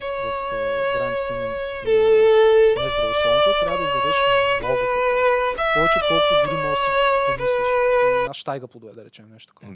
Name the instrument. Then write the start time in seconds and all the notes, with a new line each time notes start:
violin
0.00 C#5
1.85 A4
2.76 D5
3.68 C#5
4.62 B4
5.57 E5
6.01 D5
6.45 C#5
7.38 B4